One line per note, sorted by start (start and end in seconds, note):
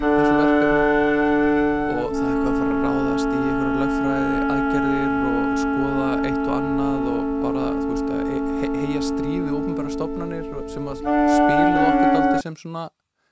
0.00 2.05 D3
0.00 2.06 D4
0.00 12.41 A4
0.00 2.04 F#5
2.04 11.02 A3
2.04 11.02 C#4
2.04 11.00 E5
11.02 12.40 D4
11.02 11.72 D4
11.02 12.41 F#5
11.72 12.41 C#4